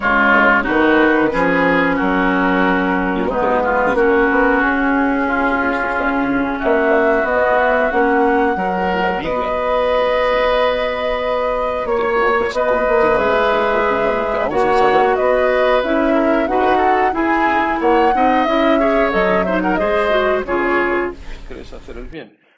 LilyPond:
<<
  \new Staff \with { instrumentName = "flute" } { \time 4/4 \tempo 4 = 91 cis''4 b'2 ais'4~ | ais'4 b'4 ais'4 gis'4~ | gis'2 e''4 dis''8 e''8 | fis''2 dis''2~ |
dis''2 cis''4 dis''4 | e''2 fis''4 dis''4 | e''4 fis''4 gis''4 fis''4 | e''4 dis''8 e''16 fis''16 dis''4 cis''4 | }
  \new Staff \with { instrumentName = "oboe" } { \time 4/4 f'4 fis'4 gis'4 fis'4~ | fis'4 dis'8 f'8 fis'2 | f'2 fis'2~ | fis'4 ais'4 b'2~ |
b'2 cis''4 b'4~ | b'2 cis''4 b'4~ | b'8 ais'8 b'8 a'8 gis'4 cis''8 dis''8~ | dis''8 cis''4 c''16 ais'16 c''4 gis'4 | }
  \new Staff \with { instrumentName = "clarinet" } { \time 4/4 gis4 dis'4 cis'2~ | cis'4 b4 cis'2~ | cis'2. b4 | cis'4 fis'2.~ |
fis'1 | gis'2 fis'2 | e'4 fis'4 e'4. dis'8 | e'8 gis'8 a'8 dis'8 gis'8 fis'8 f'4 | }
  \new Staff \with { instrumentName = "bassoon" } { \time 4/4 cis4 dis4 f4 fis4~ | fis4 gis4 ais8 b8 cis'4~ | cis'2 ais4 b4 | ais4 fis4 b2~ |
b2 ais4 b8 ais8 | gis2 ais4 b4 | cis'4 dis'4 e'4 ais8 c'8 | cis'4 fis4 gis4 cis4 | }
>>